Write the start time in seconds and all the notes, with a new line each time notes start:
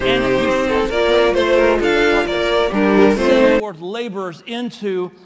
0.00 C3 D#4 G4 C5
0.47 C4
0.68 A4
0.89 A#3 F4 A#4 D5
1.33 A3 C5
1.56 A#4
1.79 D4 A4 F5
2.25 A#3 A#4 D5
2.68 G3 D4 G4 A#4
3.16 A3 C4 F4 C5
3.38 D#4